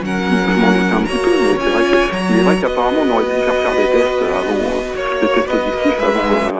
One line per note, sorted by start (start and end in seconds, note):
0.00 1.03 F#3
0.00 1.07 C#4
0.00 1.08 A#4
0.00 1.04 F#5
1.04 1.55 A#3
1.04 1.59 F#4
1.04 2.63 C#5
1.04 1.56 A#5
1.55 2.07 C#4
1.55 2.11 F4
1.55 2.11 G#5
2.11 2.60 F#3
2.11 5.97 F#4
2.11 2.63 A#5
2.60 4.93 B3
2.60 4.96 B4
2.60 4.95 D#5
4.95 5.46 A#3
4.95 5.47 C#5
4.95 5.46 C#5
5.46 5.72 B3
5.46 6.49 B4
5.46 5.99 D#5
5.73 5.97 A#3
5.97 6.49 G#3
5.97 6.49 G#4
5.97 6.51 E5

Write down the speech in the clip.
Je, je m'en doutais un petit peu, mais c'est vrai que il est vrai qu'apparemment on aurait dû me faire faire des tests avant, des tests auditifs avant